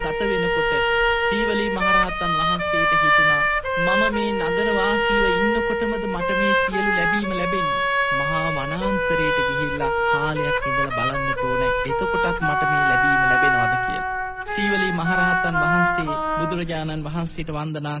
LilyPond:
\new Staff \with { instrumentName = "oboe" } { \time 4/4 \tempo 4 = 116 ais'2.~ ais'8 d''8 | dis''4 d''2 c''4 | ais'1 | c''4 gis'4 cis''2~ |
cis''4 b'2 ais'4 | b'8 cis''8 dis''8 cis''8 b'4 ais'4 | fis'1 | gis'4 fis'4 f'4 dis'4 | }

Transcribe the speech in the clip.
ගත වෙනකොට සීවලී මහරහතන් වහන්සේට හිතුණා මම මේ නගර වාසීව ඉන්නකොටමද මට මේ සියලු ලැබීම ලැබෙන්නේ? මහා වනාන්තරයට ගිහිල්ලා කාලයක් ඉඳලා බලන්නට ඕනේ. එතකොටත් මට මේ ලැබීම ලැබෙනවද කියලා. සීවලී මහරහතන් වහන්සේ බුදුරජාණන් වහන්සේට වන්දනා